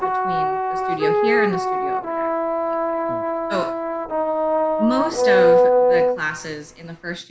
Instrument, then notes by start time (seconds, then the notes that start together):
trombone
0.00 F#4
0.99 G#4
1.51 F#4
2.03 E4
4.09 D#4
5.14 B3